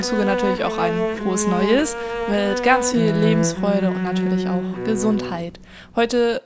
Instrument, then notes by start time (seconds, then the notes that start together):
cello
0.00 B3
0.57 A3
1.18 G#3
1.81 A#3
2.35 B3
2.95 E3
3.55 F#3
4.73 B2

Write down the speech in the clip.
Zuge natürlich auch ein frohes Neues mit ganz viel Lebensfreude und natürlich auch Gesundheit. Heute